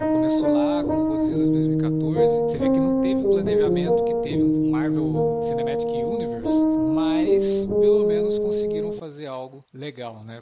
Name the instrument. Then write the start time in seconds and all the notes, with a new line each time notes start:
tuba
0.00 D#4
0.42 D4
0.88 D#4
1.29 D#3
2.15 A#3
2.59 C4
3.22 G3
3.45 G#3
3.65 F3
3.86 A#3
4.30 D#3
5.13 A#3
6.44 D#4
7.25 G3
7.69 G#3